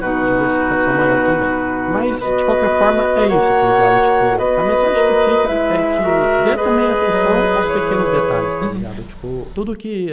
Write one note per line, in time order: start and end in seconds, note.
0.00 2.19 B2
0.00 2.20 D#4
0.00 2.18 F#4
0.00 2.19 B4
2.19 3.28 B3
2.19 5.47 F#4
2.19 3.28 B4
2.19 3.29 D#5
3.28 4.38 A#3
3.28 4.37 C#5
3.28 4.37 F#5
4.37 4.92 B3
4.37 6.01 B4
4.37 5.47 D#5
4.94 5.48 A#3
5.47 7.10 G#3
5.47 6.00 E4
5.47 6.55 E5
6.00 6.54 F#4
6.00 6.56 A#4
6.55 8.74 G#4
6.55 8.74 B4
6.55 7.65 D#5
7.10 7.62 F#3
7.62 8.71 E3
7.62 8.76 C#5